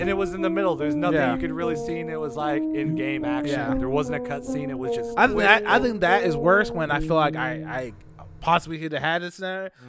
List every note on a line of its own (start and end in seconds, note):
0.00 0.36 F4
0.36 0.77 E4
0.79 1.18 D4
1.18 1.58 C4
1.59 2.39 A#3
2.39 3.20 D#4
3.21 3.61 D4
3.65 4.04 C4
4.04 4.44 B3
4.46 4.83 C4
4.83 5.24 A#3
5.25 6.05 G#3
6.05 6.86 A#3
6.87 7.68 D#3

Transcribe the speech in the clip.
and it was in the middle. There's nothing Yeah. you could really see. And it was like in game action. Yeah. There wasn't a cut scene. It was just. I think quick that, I think that is worse when I feel like I I possibly could have had this there Mm-hmm.